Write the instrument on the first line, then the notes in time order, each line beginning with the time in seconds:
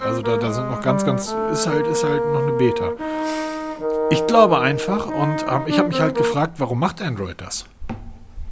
bassoon
0.00 C4
0.23 A#3
0.42 G#3
0.84 G3
1.25 A3
1.68 A#3
2.99 D#4
3.79 D#3
5.07 D#4
5.68 D4
5.91 C4
6.13 A#3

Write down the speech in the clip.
Also da, da sind noch ganz, ganz, ist halt, ist halt noch eine Beta. Ich glaube einfach, und ähm, ich habe mich halt gefragt, warum macht Android das?